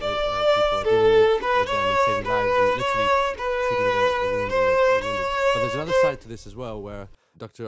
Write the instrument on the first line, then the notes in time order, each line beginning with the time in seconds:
violin
0.00 D5
0.84 A4
1.41 B4
1.66 C#5
2.24 B4
2.79 C#5
3.38 B4
4.49 C5
5.02 C#5
5.87 C5